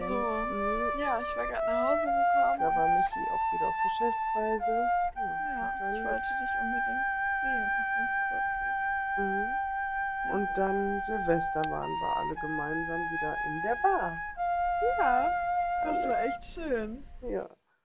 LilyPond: \new Staff \with { instrumentName = "flute" } { \time 4/4 \tempo 4 = 117 d''2. e''4 | f''4 g''4 a''2~ | a''4 f''4 g''2~ | g''1~ |
g''1~ | g''2. ais''4 | gis''1 | f''1 | }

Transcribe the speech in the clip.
so. Mhm. Ja, ich war gerade nach Hause gekommen. Da war Michi auch wieder auf Geschäftsreise. Ja, Ja, ich wollte dich unbedingt sehen, auch wenn es kurz ist. Mhm. Ja. Und dann Silvester waren wir alle gemeinsam wieder in der Bar. Ja, das war echt schön. Ja,